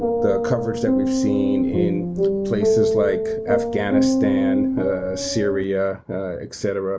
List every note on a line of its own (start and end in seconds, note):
0.00 0.85 A#3
0.85 1.72 C4
1.73 2.16 F3
2.16 2.60 G3
2.60 3.47 A3
3.47 3.89 A#3
3.89 4.76 C4
4.76 5.63 C#4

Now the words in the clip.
the coverage that we've seen in places like Afghanistan, uh, Syria, uh, etc.